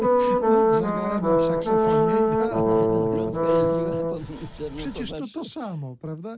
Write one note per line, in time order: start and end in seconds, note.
0.00 0.40 B3
0.40 0.81 A3
0.81 1.20 G#3
1.20 1.62 E3
1.64 2.47 A3
2.49 3.32 A2
3.32 4.15 E3